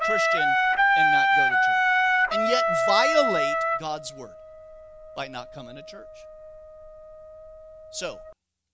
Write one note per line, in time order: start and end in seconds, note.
0.00 0.37 E5
0.37 0.75 F#5
0.77 1.51 G5
1.51 2.26 F#5
2.30 3.81 E5
3.81 8.33 D#5